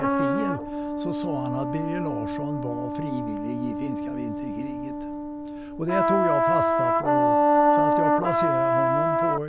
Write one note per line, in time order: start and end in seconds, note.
0.00 0.58 C#4
0.58 5.88 D4
5.88 7.04 E4
7.04 8.21 D4
8.24 9.38 E4